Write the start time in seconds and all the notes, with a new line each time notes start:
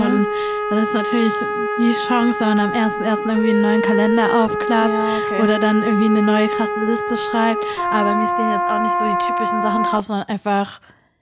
0.01 G#4
3.34 A#4
4.47 G#4
7.76 F4